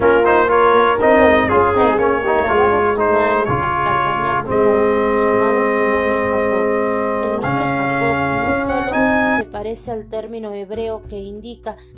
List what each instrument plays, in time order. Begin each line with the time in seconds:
0.00 tuba A#3, trombone C#4, horn F4, trumpet A#4
0.25 trombone D#4, trumpet C5
0.48 trombone F4, horn A#4, trumpet C#5
1.00 tuba C4, trombone D#4, trumpet D#5
1.48 tuba C#4, trombone F4, trumpet G#4, horn G#4
1.74 tuba C4, trombone D#4
1.98 tuba A#3, trombone C#4, trumpet C#5
2.22 trombone D#4, horn G4
2.47 tuba G#3, trombone F4, horn G#4
2.96 trombone D#4, trumpet C5
3.45 tuba C#3, trombone F4, trumpet C#5
4.45 tuba G#3, trombone C4, trumpet D#5
7.42 tuba C#3, trombone C#4, trumpet F5
8.45 tuba C#4
8.68 trumpet F#5
8.90 tuba C4, trombone D#4, trumpet G#5